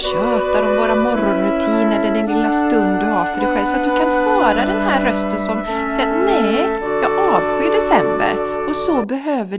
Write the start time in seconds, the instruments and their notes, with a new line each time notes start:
0.00 bassoon B3, clarinet F#4, oboe B4, flute D5
1.12 bassoon C#4, clarinet E4, flute E5
1.70 oboe A4
2.25 bassoon D4, clarinet D4, flute F#5
3.37 bassoon B3, oboe B4
4.53 bassoon G3, flute E5
5.66 bassoon A3, clarinet C#4, oboe A4
6.79 bassoon D3, clarinet F#4, flute D5